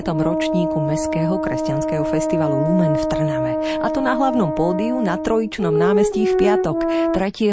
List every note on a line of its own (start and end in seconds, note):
0.00 5.56 D#4
5.58 6.11 G#4
6.11 6.66 F#4
6.66 7.21 E4